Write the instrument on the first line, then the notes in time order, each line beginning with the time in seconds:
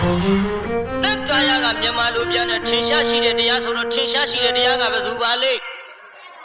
double bass
0.00 F3
0.20 G3
0.42 G#3
0.64 A#3
0.85 C4
1.29 D4
1.73 D#4
2.19 F4
2.62 A#3
4.34 B3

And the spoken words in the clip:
သက်ကာယကမြန်မာလိုပြန်တဲ့ထင်ရှားရှိတဲ့တရားဆိုတော့ထင်ရှားရှိတဲ့တရားကဘယ်သူပါလဲ